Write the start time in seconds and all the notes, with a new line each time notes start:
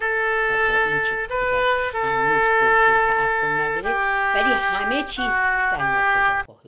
0.00 A4
1.29 B4
1.93 A4
3.83 G4
5.16 F#4
5.78 G4